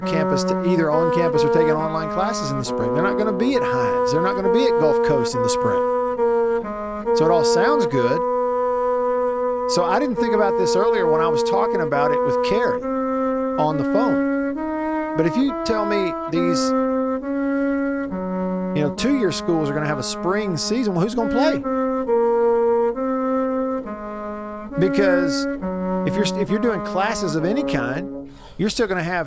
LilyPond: \new Staff \with { instrumentName = "bassoon" } { \time 4/4 \tempo 4 = 68 fis4 b8 ais8 gis4 b,4 | b4 ais4 b4 ais8 gis8 | ais4 b2~ b8 ais8~ | ais4. b4 c'4 cis'8~ |
cis'8 dis'4 e'4 c'4 cis'8~ | cis'8 fis4 gis2~ gis8 | cis'8 c'8 ais4 c'4 gis4 | cis'4 fis4 gis4 cis4 | }